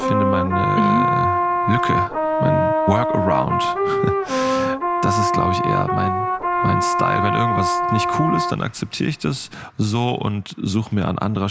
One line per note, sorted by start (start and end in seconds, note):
0.00 0.49 C4
0.49 2.10 F4
2.13 3.47 D#4
3.49 3.75 F4
3.75 4.27 G4
4.27 4.80 C4
4.80 5.86 F4
5.86 6.40 F#4
6.42 8.56 F4